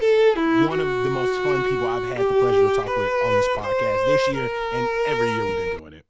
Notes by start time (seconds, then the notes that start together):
0.00 A4
0.36 E4
0.70 F#4
2.16 G4
2.87 B4
3.63 C5
4.33 A#4